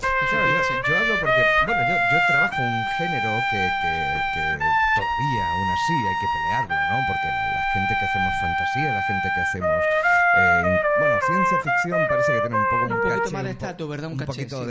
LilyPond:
\new Staff \with { instrumentName = "trumpet" } { \time 4/4 \tempo 4 = 144 c''2 d''4 dis''4 | f''2 g''2~ | g''2. a''4 | ais''1 |
g''1~ | g''2. dis''4 | f''4. dis''8 d''4 c''4 | f''8 dis''8 d''4 c''4 ais'4 | }